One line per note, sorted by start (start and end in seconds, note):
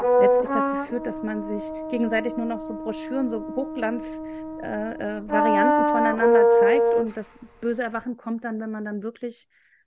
0.00 0.44 B3
0.44 0.87 C#4
0.87 5.29 D#4
5.29 6.17 D4
6.18 7.06 A#3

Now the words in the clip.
letztlich dazu führt, dass man sich gegenseitig nur noch so Broschüren, so Hochglanz-Varianten äh, äh, voneinander zeigt und das böse Erwachen kommt dann, wenn man dann wirklich